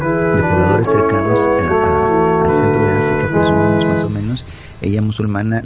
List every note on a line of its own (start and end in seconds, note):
0.00 0.82 E3
0.00 0.40 E4
0.00 0.43 G#4
0.00 0.81 B4
0.40 0.81 D4
0.40 0.84 F#4
0.83 1.23 A3
0.83 1.24 C#4
0.83 1.65 E4
0.83 2.46 C#5
1.23 1.64 G#3
1.23 1.65 B3
1.65 2.07 F#3
1.65 3.28 A3
1.65 3.27 F#4
2.07 2.48 E3
2.46 3.27 D3
2.46 4.08 B4
3.27 4.08 E3
3.27 4.10 G#3
3.27 4.11 E4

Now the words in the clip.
de pobladores cercanos a- a- al centro de África, presumimos más o menos, ella musulmana